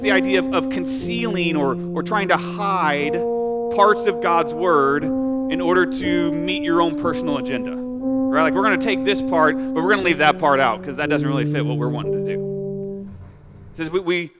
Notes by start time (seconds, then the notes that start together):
0.00 C4
1.01 F3
2.99 A#3
5.00 C4
6.02 D4
7.02 B3
7.99 C4
10.02 F#3
11.01 D3
12.01 G3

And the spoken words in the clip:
the idea of, of concealing or, or trying to hide parts of God's word in order to meet your own personal agenda. Right? Like, we're going to take this part, but we're going to leave that part out because that doesn't really fit what we're wanting to do. He says we, we